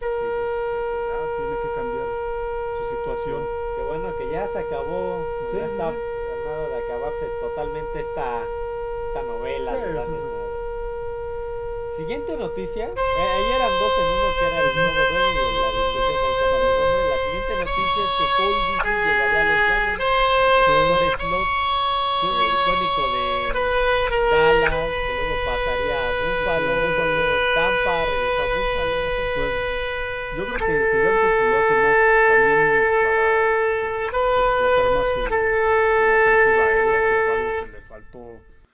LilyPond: \new Staff \with { instrumentName = "oboe" } { \time 4/4 \tempo 4 = 51 ais'1~ | ais'1~ | ais'2. c''4~ | c''2. cis''4 |
gis'4 c''4 cis''2 | b'8 ais'8 b'2.~ | b'2 a'2~ | a'4 b'4 a'2 | }